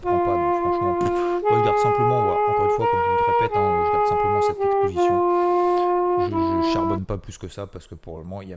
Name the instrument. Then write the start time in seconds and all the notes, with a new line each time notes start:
saxophone
0.02 F4
1.42 G#4
2.78 A#4
3.48 G#4
4.55 G4
4.91 F4
6.28 E4